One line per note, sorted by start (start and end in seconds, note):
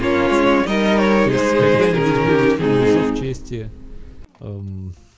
0.00 0.30 A#3
0.00 0.65 C#4
0.00 0.65 F4
0.00 0.66 C#5
0.30 0.62 G#3
0.65 1.28 G3
0.65 1.94 D#4
0.65 1.29 A#4
0.65 0.98 D#5
0.98 1.30 C#5
1.28 1.92 G#3
1.28 2.26 G#4
1.28 1.93 C5
1.93 2.58 D#3
1.93 2.57 C#4
1.93 2.57 A#4
2.26 2.59 G4
2.57 3.23 G#2
2.57 3.22 C4
2.57 3.24 D#4
2.57 3.22 G#4